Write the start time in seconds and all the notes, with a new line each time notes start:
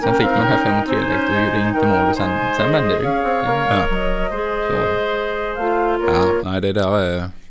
0.00 A#3 C#4 A#4 G5
0.21 C4 D#4 F5
0.42 C#4 G5
0.65 D#4
0.86 C4 C5 G#5
1.09 C#4
1.31 D#4
1.72 D#3 A#4 G5
2.14 G#3 C5 G#5
2.58 G#4 D#5
3.00 C#4 C#5 F5
3.23 C4
3.45 A#3 A#4
3.66 G#3
3.89 F#3 D#5
4.30 G#3 G#4 C5
5.54 A3 F4 F5
5.99 A#3 A#4 C#5